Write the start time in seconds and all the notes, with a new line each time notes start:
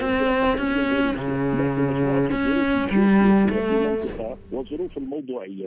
0.00 C4
0.57 C#4
1.16 C#3
2.31 C#4
2.90 G3
3.49 A3